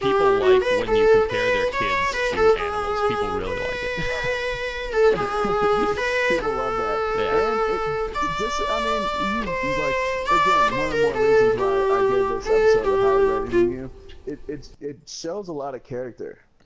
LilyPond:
\new Staff \with { instrumentName = "viola" } { \time 4/4 \tempo 4 = 140 g'4 fis'8 b'8 a'4 b'4 | cis''4 b'8 a'8 gis'2 | b'2.~ b'8 a'8 | gis'2 b'4 a'4~ |
a'2. d''4~ | d''2 c''2 | d''4 c''8 ais'8 a'4 g'4~ | g'4 a'4 g'4. f'8 | }